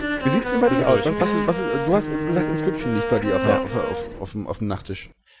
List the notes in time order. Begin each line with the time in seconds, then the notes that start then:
0.00 D4
0.20 C4
0.43 B3
0.64 C4
0.84 A#3
1.08 G#3
1.48 A#3
1.93 D#3
2.80 A#3
3.23 C4
3.67 A#3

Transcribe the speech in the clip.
Wie sieht's denn bei dir aus? Was, was, was ist, du hast gesagt, Inscription liegt bei dir auf, Ja. auf, auf, auf, dem, auf dem Nachttisch.